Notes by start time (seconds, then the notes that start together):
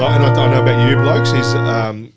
0.00 A#2 D4 F4 A#4
0.94 C#4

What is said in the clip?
and I, I know about you blokes, is um,